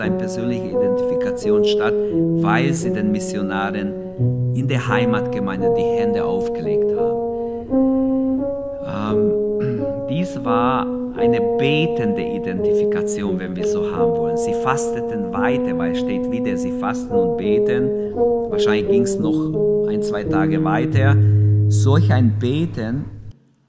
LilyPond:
\new Staff \with { instrumentName = "tuba" } { \time 4/4 \tempo 4 = 86 fis4 b4 gis4 e4 | fis2 b,4 b4 | ais4. gis8 ais4 c'4 | cis'4 gis4 cis'4 b4 |
ais2 gis4 fis8 gis8 | ais2 b2~ | b8 ais8 gis4 ais8 gis8 g8 dis8 | gis4 dis4 gis,2 | }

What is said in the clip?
eine persönliche Identifikation statt, weil sie den Missionaren in der Heimatgemeinde die Hände aufgelegt haben. Ähm, dies war eine betende Identifikation, wenn wir so haben wollen. Sie fasteten weiter, weil es steht wieder, sie fasten und beten. Wahrscheinlich ging es noch ein, zwei Tage weiter. Solch ein Beten